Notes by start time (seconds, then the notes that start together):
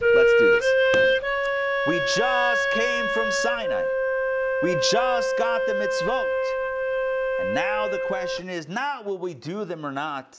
0.01 A#4
0.60 C5
1.21 C#5
3.59 C5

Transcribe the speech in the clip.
Let's do this. We just came from Sinai. We just got the mitzvot. And now the question is not will we do them or not.